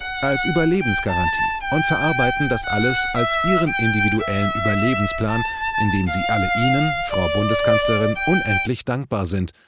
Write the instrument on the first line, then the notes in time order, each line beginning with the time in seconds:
violin
0.00 F#5
0.79 G5
1.08 A5
1.60 G5
2.62 F#5
3.15 E5
3.66 G5
4.19 E5
5.28 A5
6.06 F5
7.09 D5
8.15 G5